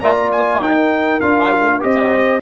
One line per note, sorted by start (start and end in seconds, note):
0.00 0.59 A#3
0.00 0.60 F4
0.00 0.60 D5
0.00 0.30 A#5
0.31 0.61 G#5
0.59 1.19 D#4
0.59 1.20 D#4
0.59 1.80 A#4
0.59 1.20 G5
1.20 1.81 D4
1.20 1.80 F4
1.20 1.80 F5
1.80 2.40 C4
1.80 2.40 G4
1.80 2.40 C5
1.80 2.40 D#5